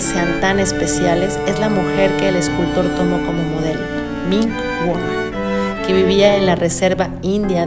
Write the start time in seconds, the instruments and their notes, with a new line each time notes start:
0.00 cello C#4, viola E4, violin A4 G5
0.40 cello D4, viola D4, violin F#5
1.27 cello D3
3.68 cello D4
4.05 cello C#4
4.48 cello B3, violin B4 G5
4.90 cello A3, violin F#4 F#5
5.32 cello G3, violin B4 E5
5.75 cello A3, viola C#4, violin A4
6.16 cello D3, viola F#4, violin D5